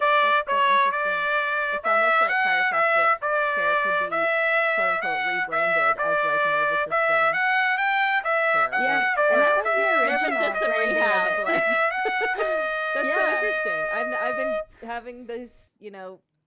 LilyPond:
\new Staff \with { instrumentName = "trumpet" } { \time 4/4 \tempo 4 = 131 d''4 cis''4 d''2 | e''4 fis''4 e''4 d''4~ | d''4 e''2 fis''4 | e''4 d''2 e''4 |
fis''4 g''4 e''4 fis''4 | d''4 e''4 fis''8 e''8 dis''4~ | dis''4 e''4 fis''4 dis''4~ | dis''1 | }